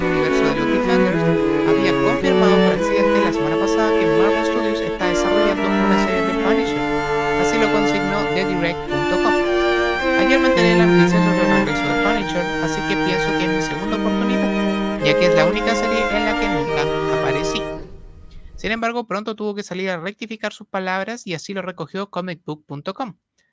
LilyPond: <<
  \new Staff \with { instrumentName = "violin" } { \time 4/4 \tempo 4 = 108 b'2. cis''4 | d''4 b'4 cis''2~ | cis''4 d''4 e''4. f''8~ | f''1 |
a''4 g''2 a''8 g''8 | a''4 f''4 g''2~ | g''4 dis''2 c''4 | f''2 dis''2 | }
  \new Staff \with { instrumentName = "violin" } { \time 4/4 fis'4 e'8 fis'8 gis'2 | a'4 b'4 a'2~ | a'4 f'4 ais'4 a'4~ | a'1 |
d''2 c''4. ais'8 | c''4 ais'2.~ | ais'2. gis'4 | c''4 ais'2. | }
  \new Staff \with { instrumentName = "viola" } { \time 4/4 d'8 cis'8 b4 e'2 | fis'4 e'2.~ | e'4 d'2 cis'4 | d'1 |
f'2 e'4 f'4 | dis'4 d'4 dis'2~ | dis'1~ | dis'4 d'4 g'2 | }
  \new Staff \with { instrumentName = "cello" } { \time 4/4 b8 a8 gis8 fis8 e8 d8 cis4 | fis4 gis4 a2~ | a4 ais8 a8 g4 a4 | d1 |
d'4 ais4 c'4 f4~ | f8 g8 ais4 dis2~ | dis4 g2 gis4~ | gis4 ais4 dis2 | }
>>